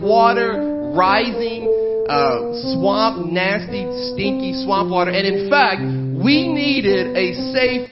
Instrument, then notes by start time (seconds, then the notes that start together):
tuba
0.00 G3
0.52 D4
1.05 C4
1.33 A#3
1.61 A3
2.10 A#3
2.62 C4
3.14 F3
3.68 B3
4.22 C4
4.75 F3
5.25 G3
5.77 C3
6.31 C4
6.87 B3
7.36 C4
7.64 B3